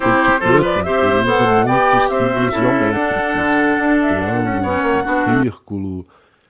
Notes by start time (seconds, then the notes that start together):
0.00 C4 E4 G4 C5
0.40 F3 F4 A4
0.61 B4 D5
0.83 C4 G4 C5 E5
1.24 B3 A4 F#5
1.45 A3
1.65 B3 G4 D5 G5
2.08 C4 C5 E5
2.32 F#4
2.51 C#4 E4 A4
2.91 D4 F#5
3.35 D3
3.78 D4
4.01 E5
4.20 F#5
4.44 C#4
4.62 B3 C#4 C#5
4.82 A#3
5.03 B3 D4 F#4
5.26 A3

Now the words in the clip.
templo de Kirtland ele usa muitos símbolos geométricos, triângulo com círculo,